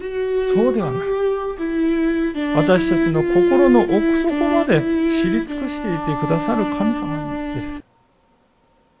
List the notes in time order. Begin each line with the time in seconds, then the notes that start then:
0.00 F#4
0.79 G4
1.58 E4
2.34 D4
2.74 E4
3.12 F4
3.87 E4
4.29 D4
4.69 E4
5.47 D4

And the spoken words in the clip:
そうではない。私たちの心の奥底まで知り尽くしていてくださる神様です。